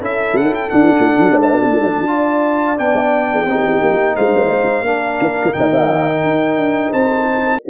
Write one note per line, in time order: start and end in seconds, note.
0.00 0.69 C#4
0.00 0.70 E4
0.00 2.07 A4
0.00 0.36 E5
0.36 0.54 F#5
0.54 0.69 G5
0.69 2.07 D4
0.69 2.79 D4
0.69 1.38 F#5
1.42 2.78 A5
2.07 2.76 F4
2.07 3.47 D5
2.77 3.45 B3
2.77 3.46 D4
2.77 4.16 G5
3.45 3.80 C4
3.45 4.84 D#4
3.45 4.15 G4
3.81 4.15 A#3
4.15 4.81 G#3
4.15 4.84 C5
4.15 5.53 F5
4.81 5.50 A#3
4.81 5.53 D4
4.81 6.91 A#4
5.53 6.23 D#3
5.53 7.59 D#4
5.53 6.91 G5
6.23 6.56 D#4
6.56 6.91 D4
6.91 7.59 C4
6.91 7.59 C5
6.91 7.59 A5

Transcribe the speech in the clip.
et où je dis, ben voilà, je le donne à Dieu. euh, je le donne à Dieu. Qu'est-ce que ça va, euh,